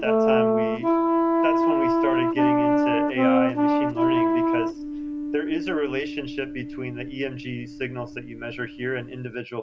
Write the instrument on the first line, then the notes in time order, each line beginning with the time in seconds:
saxophone
0.00 A3
0.79 E4
2.33 D4
3.13 C4
3.53 D4
3.92 E4
4.70 D4